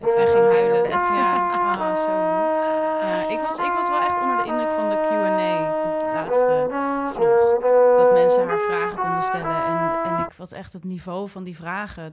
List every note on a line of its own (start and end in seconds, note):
0.02 0.91 A#3
0.91 1.78 F4
1.78 3.57 D#4
3.58 4.47 F4
4.47 6.26 D#4
6.28 6.70 B3
6.70 7.14 C#4
7.17 7.60 A#3
7.60 8.48 B3
8.48 8.93 G#4
8.97 9.42 F#4
9.43 10.29 E4